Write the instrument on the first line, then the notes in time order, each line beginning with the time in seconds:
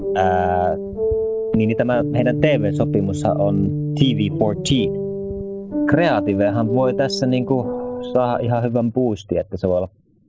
tuba
0.00 G3
0.94 A3
1.91 D3
4.29 E3
4.53 F#3
4.74 G3
5.71 D4
6.65 G3
7.62 B3